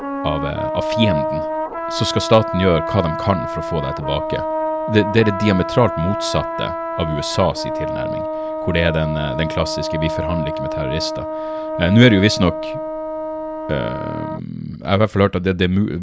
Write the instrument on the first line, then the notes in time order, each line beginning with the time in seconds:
trombone
0.00 C#4
0.54 D#4
1.73 E4
4.02 D#4
5.19 E4
7.51 D#4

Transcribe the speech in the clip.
av, eh, av, fienden, så skal staten gjøre hva de kan for å få deg tilbake. Det, det er det diametralt motsatte av USAs tilnærming, hvor det er den, eh, den, klassiske 'vi forhandler ikke med terrorister'. Eh, Nå er det jo visstnok jeg har i hvert fall hørt at det, det, er mu